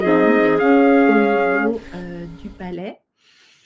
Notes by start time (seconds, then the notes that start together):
0.00 C4 D#4 G#4 D#5
0.58 C#4 F5